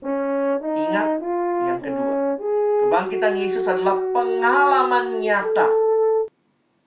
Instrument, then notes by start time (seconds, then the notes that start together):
horn
0.02 C#4
0.60 D#4
1.20 F4
1.81 C#4
2.38 G#4
2.98 F#4
5.41 A4